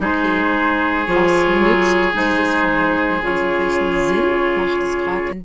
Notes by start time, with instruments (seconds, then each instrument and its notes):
0.00 bassoon G#3, clarinet D#4, oboe G#4, flute C5
1.06 bassoon F3, clarinet F4, flute C#5
1.59 bassoon F#3
2.12 bassoon G#3, clarinet D#4, flute C5
3.21 bassoon C#3, clarinet F4, flute C#5